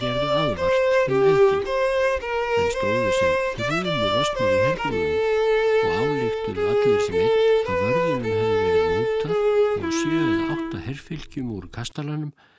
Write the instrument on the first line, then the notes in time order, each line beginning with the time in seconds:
violin
0.00 D5
0.57 C5
1.08 G4
1.65 C5
2.21 A#4
2.73 C5
3.58 D5
3.70 E5
3.84 D5
4.34 C5
4.77 A#4
4.90 A4
6.54 G#4
7.11 A4
7.65 B4
8.23 A4
9.27 G#4
9.81 E4